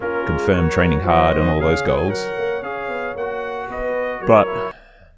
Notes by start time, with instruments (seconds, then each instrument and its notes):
0.00 tuba A#3, trombone C#4, horn F4, trumpet A#4
0.26 tuba G#3
0.51 tuba F#3, trombone F#4, horn A#4, trumpet C#5
1.02 tuba F3, horn C5, trumpet D#5
1.34 tuba D#3
1.56 tuba C#3, trombone G#4, horn C#5, trumpet F5
1.87 trumpet F#5
1.97 trumpet G#5
2.06 tuba F#3, trombone A#4, trumpet F#5
2.37 tuba A#3
2.61 tuba C#4, trombone G#4, trumpet F5
2.88 tuba B3
3.15 tuba A#3, trombone F#4, trumpet F#5
3.68 tuba B3, horn B4, trumpet D#5
4.20 tuba F#3, horn A#4, trumpet C#5
4.46 trombone E4